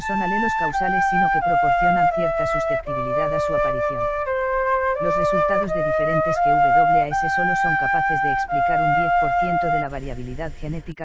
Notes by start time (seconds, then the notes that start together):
0.00 A5
0.72 G5
1.41 F5
2.11 E5
2.85 D5
4.25 C5
4.94 D5
5.67 D#5
6.35 F5
7.09 G5
8.48 F5